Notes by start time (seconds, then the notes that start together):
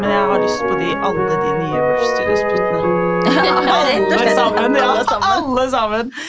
0.00 C#4 E4 G#4 C#5
0.31 B3 D#4
0.58 A#3 C#4 F#4
0.86 G#3 G#4
1.10 F#3 F#4 A#4
1.67 B3 B4 D#5
1.97 A#3
2.25 G#3 G#4
2.52 F#3
2.81 F3 C#5
3.38 F#3 F#4
3.93 G3 D#4 A#4 D#5
4.48 G#3 G#4 B4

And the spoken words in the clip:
men jeg har lyst på de, alle de nye Rough Studios-puttene. Alle sammen! Ja, Alle sammen. alle sammen.